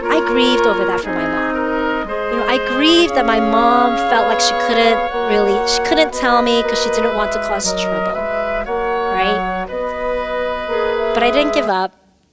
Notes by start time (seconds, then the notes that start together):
0.00 A#3 F4 A#4 C#5
1.02 C4 D#4 G#4 D#5
1.53 A#4
2.04 G#3 G#4 C5
3.04 C#4 C#5 F5
4.07 B3
5.09 A#3 F#4 F#5
6.10 B3 B4 D#5
6.62 A#3
7.10 G#3 E5
7.63 F#3 A#4 D#5
8.13 G#3 B4 E5
8.65 A#3 C#5 F#5
9.18 F#3
9.67 B3 B4 D#5
10.67 A#3 G#4
10.97 E5
11.19 G#3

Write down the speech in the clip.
I grieved over that for my mom. You know, I grieved that my mom felt like she couldn't really, she couldn't tell me because she didn't want to cause trouble, right? But I didn't give up.